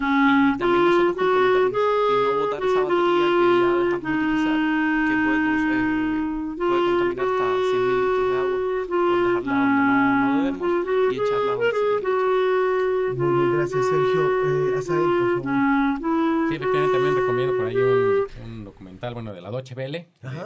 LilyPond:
\new Staff \with { instrumentName = "clarinet" } { \time 4/4 \tempo 4 = 105 cis'4 f'4 fis'4 gis'4~ | gis'8 fis'8 f'2 dis'4~ | dis'2.~ dis'8 f'8~ | f'8 fis'2. f'8~ |
f'8 cis'2 f'8 fis'8 gis'8~ | gis'16 ais'16 gis'8 fis'2 f'4 | fis'2 f'4 cis'4 | e'4 fis'2 g'4 | }